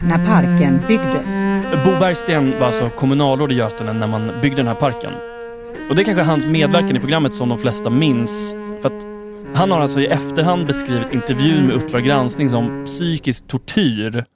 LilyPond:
\new Staff \with { instrumentName = "cello" } { \time 4/4 \tempo 4 = 146 f2 c'4 g4 | c'4 ais4 a4 ais4~ | ais1~ | ais2 dis'2 |
g4 gis2.~ | gis2. cis4~ | cis2 cis'8 c'8 ais8 gis8 | fis8 dis8 gis4 cis2 | }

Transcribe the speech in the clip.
när parken byggdes. Bo Bergsten var alltså kommunalråd i Götene när man byggde den här parken. Och det är kanske hans medverkan i programmet som de flesta minns. För att han har alltså i efterhand beskrivit intervjun med Uppdrag granskning som psykisk tortyr